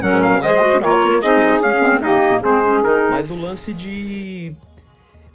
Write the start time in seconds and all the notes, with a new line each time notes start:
0.00 F#3 C#4 A#4 F#5
0.22 F5
0.42 G#3 G#4 C5 D#5
0.60 F#4
0.80 A#3 F4 A#4 C#5
1.20 C4 D#4 G#4 D#5
1.60 C#4 F5
1.81 C4
2.00 A#3 D#4 G4 D#5
2.40 G#3 C4 G#4 C5
2.64 C#4
2.83 D#3 D#4 A#4